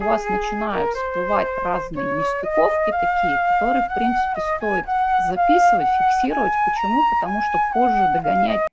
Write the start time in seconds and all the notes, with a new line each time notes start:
0.00 G#4
0.72 A#4
0.94 C5
1.95 C#5
2.43 D#5
2.91 F5
3.88 F#5
4.35 D#5
4.60 G#5
4.85 F#5
5.35 F5
5.78 F#5
6.29 G#5
6.75 A#5
7.24 G#5
7.72 F#5
8.23 F5
8.47 D#5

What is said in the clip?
у вас начинают всплывать разные нестыковки такие, которые, в принципе, стоит записывать, фиксировать. Почему? Потому что позже догонять